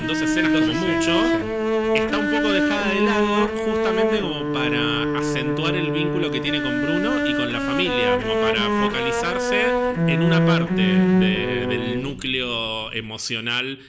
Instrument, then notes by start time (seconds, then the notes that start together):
cello
0.00 D#4
0.71 E4
1.40 A3
2.09 D4
2.81 G#3
3.49 A3
4.21 D3
6.45 D4
7.51 C#4
7.85 B3
8.21 A3
8.56 G#3
8.90 A#3
9.24 B3
9.95 E3
10.68 F#3
11.34 B2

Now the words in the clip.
en dos escenas Dos como escenas, mucho sí. está un poco dejada de lado justamente como para acentuar el vínculo que tiene con Bruno y con la familia, como para focalizarse en una parte de- del núcleo emocional